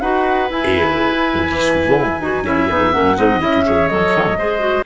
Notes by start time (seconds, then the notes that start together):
0.00 D#4 F#4 B4 F#5
0.49 E4 G#5
1.49 E3
1.97 E4
2.20 D#4 F#4
2.43 C#4 E4 E5
2.69 B3 D#4
2.91 A#3 C#4 F#5
3.16 C4 D#4 D#5
3.39 C#4 E4 E5
3.65 G#4 C#5
3.87 F#3 A4 D#5
4.37 G#3 G#4 C5
4.59 F#4